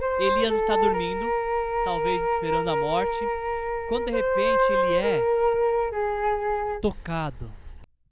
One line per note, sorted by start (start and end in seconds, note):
0.00 0.45 C5
0.48 0.93 A4
0.93 4.11 A#4
4.12 5.02 C5
5.02 5.92 A#4
5.92 6.82 G#4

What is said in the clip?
Elias está dormindo, talvez esperando a morte, quando de repente ele é tocado